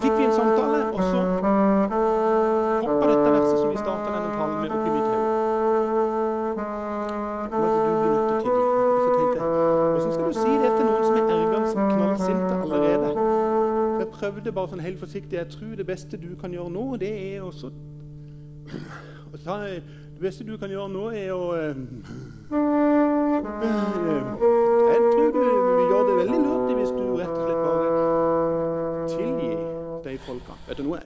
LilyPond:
\new Staff \with { instrumentName = "bassoon" } { \time 4/4 \tempo 4 = 64 a4 fis8 g8 a4 d4 | gis4 a2 gis4 | a4 b4 e4 a4~ | a8 g8 fis8 d8 a4 d4~ |
d1~ | d1 | d'4 gis4 ais4 b4 | b,4 e2. | }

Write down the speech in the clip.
fikk vi en samtale, og så poppa dette verset som vi starta denne talen med, opp i mitt hode. Om at du blir nødt til å tilgi. Så tenkte jeg, Hvordan skal du si det til noen som er ergende knallsinte allerede? Så Jeg prøvde bare sånn helt forsiktig. Jeg tror det beste du kan gjøre nå, det er også Det beste du kan gjøre nå, er å Jeg tror du gjør det veldig lurt hvis du rett og slett bare tilgi de folkene. Vet du noe?